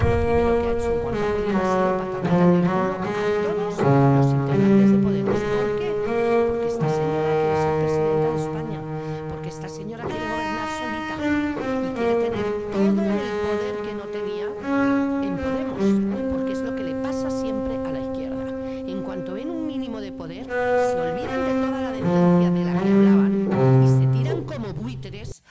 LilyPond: \new Staff \with { instrumentName = "double bass" } { \time 4/4 \tempo 4 = 79 ais4. gis8 fis4 f8 fis8 | gis4 cis4 g4 gis4 | ais4 dis2.~ | dis4~ dis16 dis'4. d'8 c'8 ais16~ |
ais16 gis8 g8 gis2 cis'8.~ | cis'16 c'8 g8 c'2~ c'8.~ | c'2. b4 | c'4 f4 g4 c4 | }